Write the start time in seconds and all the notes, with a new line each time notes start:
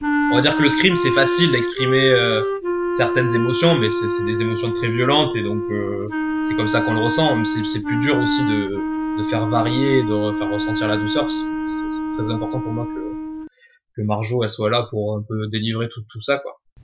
0.01 D4
0.45 D#4
0.86 F4
1.74 G4
2.61 F4
6.08 D#4
7.82 D4
8.72 D#4